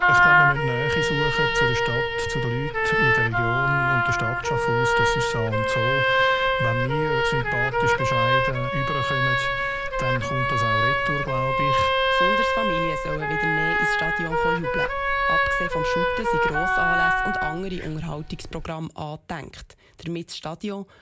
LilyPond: \new Staff \with { instrumentName = "oboe" } { \time 4/4 \tempo 4 = 109 f'4 ais'2.~ | ais'4 a'4 f'2 | ais'2 c''2~ | c''8 ais'4 gis'8 ais'8 c''4 cis''8~ |
cis''2 c''8 cis''4.~ | cis''8 c''2.~ c''8 | gis'2 ais'8 b'8 cis''4~ | cis''8 b'4 ais'8 fis'2 | }